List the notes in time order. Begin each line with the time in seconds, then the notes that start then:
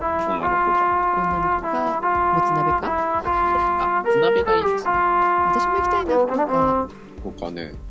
0.00 E4
0.42 F4
1.62 E4
2.02 F4
2.84 E4
3.24 F4
4.04 A#4
4.46 A4
4.61 G4
4.84 F4
6.07 B3
6.29 C4
6.36 D4
6.48 C4